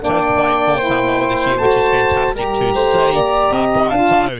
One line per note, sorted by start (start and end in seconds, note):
0.00 1.57 A#3
0.00 0.78 D4
0.00 0.77 D5
0.00 1.56 G5
0.77 1.56 E4
0.77 2.33 C5
1.56 2.35 A3
1.56 2.34 F#4
1.56 2.34 A5
2.34 2.74 G3
2.34 3.90 G4
2.34 2.73 A#4
2.34 3.90 A#5
2.74 3.13 A3
2.74 3.13 C5
3.13 3.50 A#3
3.13 3.52 D5
3.50 3.89 C4
3.50 3.89 D#5
3.89 4.29 D4
3.89 4.29 F4
3.89 4.28 F5
3.89 4.29 A5